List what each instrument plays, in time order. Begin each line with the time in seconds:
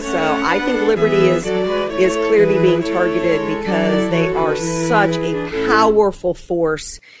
0.00 cello A3, viola C#4, violin C#5 F#5
0.45 cello B3, viola D4, violin B4
0.72 violin A4
0.95 cello E3, viola B3, violin G#4 E5
1.41 cello F#3, viola F#4, violin A4 D5
1.66 cello G#3, violin B4
1.87 cello A3, viola E4, violin C#5
2.13 violin A4
2.35 cello E3, violin G#4 B4
2.80 cello A3, violin A4 C#5
3.29 cello G#3
3.65 cello F#3, viola D4, violin D5
3.89 viola E4
4.09 cello E3, viola F#4, violin C#5
4.37 cello D3, violin B4
4.59 cello E3, viola E4
5.05 violin G#4
5.31 viola D4
5.49 cello A2, viola C#4, violin E4 A4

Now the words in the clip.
So I think Liberty is is clearly being targeted because they are such a powerful force